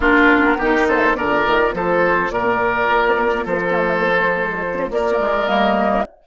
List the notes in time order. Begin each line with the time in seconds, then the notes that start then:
0.00 A#3 D4 F4 A#4
0.58 D#3 D#4 G4
0.88 A4 C5
1.15 D3 F4 A#4 D5
1.47 D#3
1.73 F3 A4 C5
2.30 A#2 A#4 D5
2.88 A#3
3.45 F3 A4 C5
4.89 A#3 A#4 D5
5.19 G#3
5.47 G3 A#3 D#5